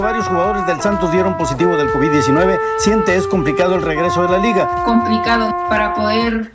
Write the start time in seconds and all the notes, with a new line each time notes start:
0.01 F#4
0.79 E4
1.59 A4
3.15 G4
3.95 F4